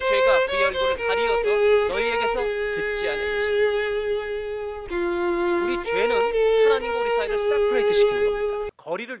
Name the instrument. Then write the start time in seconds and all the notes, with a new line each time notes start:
violin
0.00 C5
0.47 C#5
0.73 C5
0.97 A#4
1.43 G#4
1.92 A#4
2.37 G#4
4.90 F4
5.84 A#4
6.32 A4
6.80 A#4
7.26 G#4